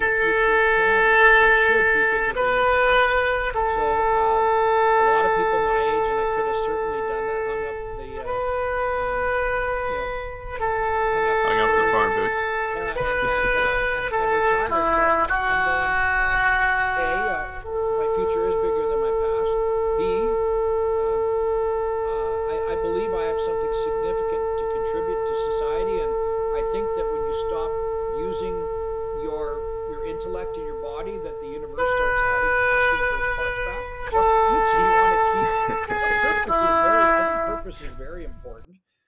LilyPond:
\new Staff \with { instrumentName = "oboe" } { \time 4/4 \tempo 4 = 51 a'2 b'4 a'4~ | a'2. b'4~ | b'4 a'2 b'4 | a'8 e'8 fis'2 a'4~ |
a'1~ | a'1~ | a'2. b'4~ | b'4 a'4. gis'8 e'4 | }